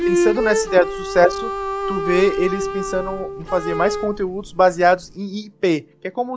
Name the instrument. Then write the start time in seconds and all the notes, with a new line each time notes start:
viola
0.00 F4
0.34 A4
0.66 G4
3.48 G#4